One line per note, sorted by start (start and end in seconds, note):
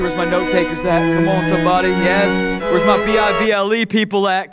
0.00 0.85 B3
0.00 0.87 D#4
0.00 1.73 B4
0.00 0.85 F#5
0.86 1.72 E3
0.86 1.32 E4
0.86 1.74 G#5
1.32 1.73 D#4
1.72 2.59 F#3
1.72 2.60 C#4
1.72 2.59 A#4
1.72 2.59 F#5
2.59 3.04 G#3
2.59 3.47 G#4
2.59 3.03 B4
2.59 3.46 E5
3.04 3.47 A#3
3.04 3.47 C#5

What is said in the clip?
Where's my note takers at? Come on, somebody. Yes. Where's my B I B L E people at?